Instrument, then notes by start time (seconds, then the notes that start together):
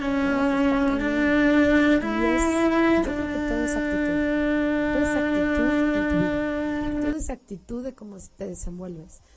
cello
0.00 C#4
1.00 D4
2.01 E4
3.06 D4